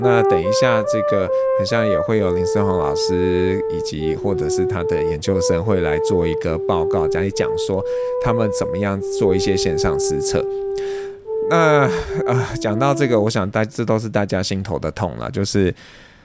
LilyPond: \new Staff \with { instrumentName = "horn" } { \time 4/4 \tempo 4 = 144 g'4 c''4 d''4 c''4 | d''4 a'2.~ | a'4. g'8 fis'4. a'8~ | a'8 b'4 a'2 g'8~ |
g'4. a'4 b'4.~ | b'4. g'2~ g'8~ | g'2. a'4~ | a'4 g'4 e'2 | }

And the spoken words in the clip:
那等一下，这个好像也会有林思宏老师以及或者是他的研究生会来做一个报告，讲一讲说他们怎么样做一些线上施测。那啊，讲到这个，我想大这都是大家心头的痛了，就是